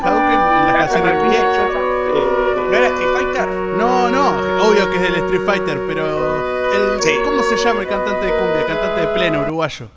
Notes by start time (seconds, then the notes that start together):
0.00 B3 D4 D5 G5
0.43 E4
0.85 A#3 F#4 C#5 F#5
1.67 B3 D5
2.13 A#4
2.53 B2 B4
3.37 F#3 A#4 C#5
6.15 B3 B4 D#5
6.97 A#3 C#5
7.83 B3 B4 D#5
8.26 A#3
8.67 G#3 G#4 E5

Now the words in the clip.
Hadouken en las canciones de eh, ¿No era Street Fighter? No, no, obvio que es del Street Fighter, pero el, ¿Cómo se llama el cantante de cumbia? El cantante de pleno uruguayo.